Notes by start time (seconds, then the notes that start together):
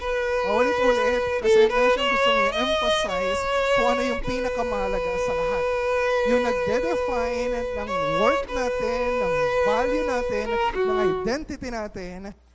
0.00 B4
1.42 A4
1.69 B4
1.97 C#5
2.51 D#5
3.08 C#5
4.23 B4
7.87 C#5
8.48 B4
10.44 A#4
10.74 F#4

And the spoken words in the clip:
Paulit-ulit kasi meron siyang gustong i-emphasize kung ano yung pinakamahalaga sa lahat. Yung nagde-define ng worth natin, ng value natin, ng identity natin,